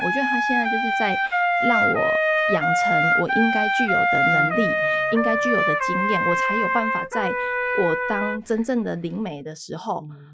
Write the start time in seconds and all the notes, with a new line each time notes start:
0.00 G#5
0.64 G5
1.31 F5
1.94 D#5
2.60 F5
3.27 G5
3.88 F5
4.50 D#5
5.15 D5
5.80 C5
7.11 B4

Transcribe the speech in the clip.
我觉得他现在就是在让我养成我应该具有的能力，应该具有的经验，我才有办法在我当真正的灵媒的时候。